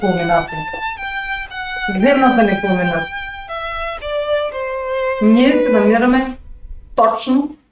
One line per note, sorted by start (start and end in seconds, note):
0.00 0.47 F#5
0.47 0.97 A5
0.97 1.47 G5
1.50 1.99 F#5
1.99 3.48 G5
3.48 3.98 E5
4.01 4.51 D5
4.51 5.49 C5
5.49 5.99 B4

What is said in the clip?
кулминация. Земната ни кулминация. Ние се намираме точно